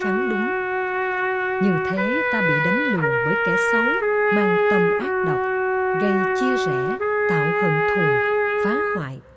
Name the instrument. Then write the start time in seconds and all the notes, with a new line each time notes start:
trumpet
0.00 F#4
1.96 B4
3.01 A#4
4.01 G#4
5.02 F#4
7.00 G#4